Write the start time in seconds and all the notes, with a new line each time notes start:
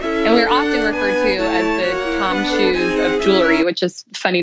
0.00 C#4 E4 A4 E5
0.48 D4 F#5
0.91 B3 B4 G#5
1.36 A3 E4 C#5 A5
1.82 A#3 F#4 F#5
2.04 E4
2.27 B3 D4 B4
2.51 A4
2.73 C4 D#4 G#4 G#5
2.96 F#5
3.19 C#4 E4 E5
3.42 A#4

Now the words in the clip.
And we are often referred to as the Tom Shoes of jewelry, which is funny